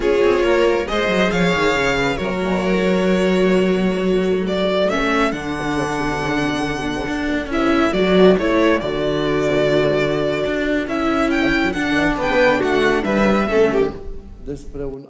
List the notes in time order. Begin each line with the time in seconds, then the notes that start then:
0.00 C#4 F4 G#4 C#5
0.22 C4
0.42 A#3 A#4
0.87 G#3 G#4 C5 D#5
1.08 F#3
1.31 F3 C#5 F5
1.53 D#3
1.74 C#3
1.97 B4
2.17 F#3 F#4 A#4 C#5
4.02 A4
4.47 D5
4.89 A3 C#4 E5
5.31 D3 D4 F#5
7.07 D4
7.46 C#4 E4
7.52 E5
7.93 F#3 F#4 D5
8.37 A3 E4 C#5
8.80 D3 F#4 D5
10.45 D4
10.87 C#4 E4 E5
11.30 G5
11.72 D4 F#5
12.16 B3 B4 G5
12.59 A3 F#4 F#5
13.03 G3 B4 E5
13.47 A3 C#4 A4
13.72 G4